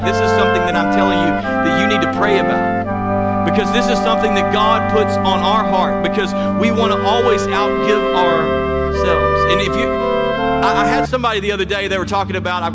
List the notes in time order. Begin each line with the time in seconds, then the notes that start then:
0.00 A3 A4 C5 F5
0.70 G3 D4 B4
1.42 C4 G4 E5
2.13 F3 A4 F5
2.84 G3 B3 G4 D5
6.77 G4 B4
7.47 C5 E5
7.53 C4
8.92 B3 D5
9.64 C4 C5 E5
9.97 B3
10.34 A3 C4 F5
10.71 D4